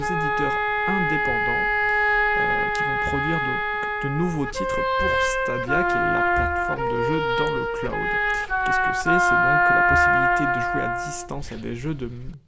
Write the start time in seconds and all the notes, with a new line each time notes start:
0.00 G#4
4.54 C5
5.67 F4
6.76 A#4
7.90 G#4
8.48 F#4
9.04 F4